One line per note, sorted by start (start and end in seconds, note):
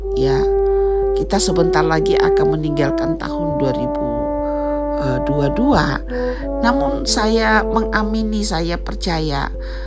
0.00 1.28 G4
1.29 1.92 F#4
1.92 2.56 G4
2.57 3.18 E4
3.18 6.05 D4
6.08 6.37 B3
6.37 7.00 C#4
7.03 8.31 A3